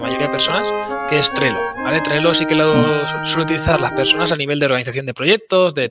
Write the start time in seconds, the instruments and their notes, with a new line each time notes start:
0.00 tuba C4, saxophone G4, trumpet C5, clarinet D#5
0.44 tuba G#3, saxophone G#4
0.88 tuba C#4, trumpet C#5, clarinet F5
1.30 tuba C4, saxophone A#4, clarinet G5
1.55 tuba A#3
1.73 tuba C4, saxophone D#4, trumpet C5, clarinet G#5
1.96 tuba D4
2.14 tuba D#4, trumpet A#4, clarinet G5
2.58 tuba D#3
3.66 saxophone F4
3.90 tuba D#4, saxophone G4
4.08 saxophone G#4, trumpet C5